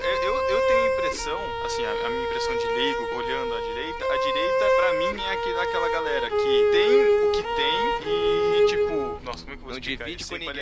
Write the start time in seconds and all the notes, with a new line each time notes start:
0.00 C5
1.17 A#4
4.00 C5
5.16 A#4
6.29 G#4
7.43 A#4
8.04 G#4